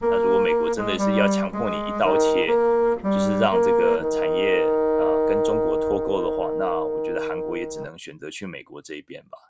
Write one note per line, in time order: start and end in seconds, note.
0.01 0.76 A#3
0.77 0.97 G#3
0.97 1.47 G3
1.52 2.02 G#3
2.02 2.46 D#3
2.46 2.96 A#3
3.02 3.50 G3
3.50 3.99 A#3
3.99 7.86 D#3